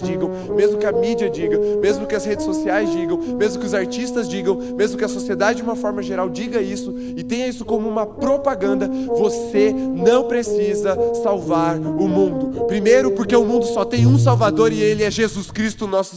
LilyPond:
\new Staff \with { instrumentName = "tuba" } { \time 4/4 \tempo 4 = 129 fis4 gis4 ais4 gis4 | cis'4 dis'4 e'4 b4~ | b1~ | b1~ |
b8 gis4 cis'4 c'4 ais8~ | ais8 c'4 ais4 gis4 ais8~ | ais8 dis4 dis'8 d'8 c'8 ais8 gis8 | g8 gis8 ais4 ais,4 dis4 | }